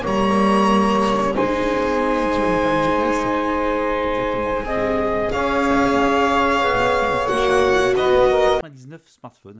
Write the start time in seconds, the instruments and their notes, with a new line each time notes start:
0.00 double bass G3, viola A#3, saxophone C#5
0.06 violin A#5
1.34 double bass G#3, viola D#4, saxophone C5, violin G#5
4.63 double bass C4, viola G#4, saxophone D#5
5.31 double bass C#4, saxophone C#5, violin F5
6.61 double bass B3
7.28 double bass A#3, viola F#4, violin F#5
7.94 double bass B3, saxophone B4, violin D#5
8.28 saxophone A#4